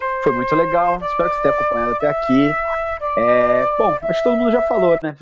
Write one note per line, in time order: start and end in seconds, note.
0.00 0.99 C5
1.00 2.00 D5
2.00 3.00 E5
3.00 4.00 D5
4.01 5.01 E5